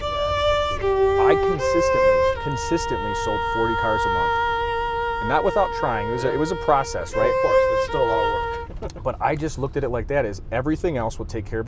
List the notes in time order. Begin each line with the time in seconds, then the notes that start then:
0.00 D5
0.81 G4
1.58 C5
2.35 A#4
7.12 C5
7.87 A#4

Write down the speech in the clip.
Yeah, that's the key. I consistently, consistently sold 40 cars a month. And not without trying. It was, a, it was a process, right? Of course, that's still a lot of work. But I just looked at it like that is everything else will take care of